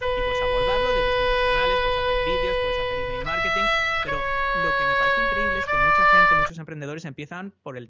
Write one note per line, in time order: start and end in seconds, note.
0.01 3.25 B4
3.25 4.06 E5
4.06 5.66 C#5
5.66 6.47 D5